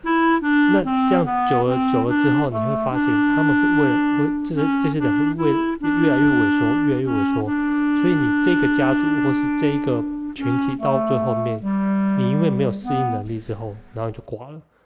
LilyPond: \new Staff \with { instrumentName = "clarinet" } { \time 4/4 \tempo 4 = 145 e'4 d'4 c'4 b4 | c'4 d'4 a4 d'4~ | d'2. cis'4 | d'4 e'4 d'2~ |
d'4 cis'4 d'2~ | d'1~ | d'4 cis'4 a2 | g2. b4 | }